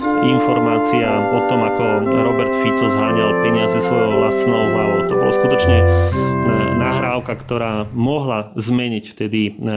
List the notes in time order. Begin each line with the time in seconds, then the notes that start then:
0.00 D4 F4 A4 F5
1.02 B3 D4 G4
2.04 C4 E5
3.06 F3 A4 D5
3.55 E5
3.82 F5
4.09 G3 G4 E5
4.62 F3
5.09 G3 B3 D5
5.60 F2 F4
6.11 C3 G3 E4 C5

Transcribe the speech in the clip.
informácia o tom, ako Robert Fico zháňal peniaze svojou vlastnou hlavou. To bolo skutočne e, nahrávka, ktorá mohla zmeniť vtedy e,